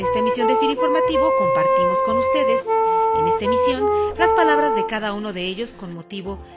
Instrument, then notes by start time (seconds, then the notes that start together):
saxophone
0.00 B4
0.36 A4
0.75 B4
1.11 C5
2.64 A4
3.42 B4
3.74 G#4
4.16 A4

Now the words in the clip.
esta emisión de FIRA Informativo compartimos con ustedes, en esta emisión, las palabras de cada uno de ellos con motivo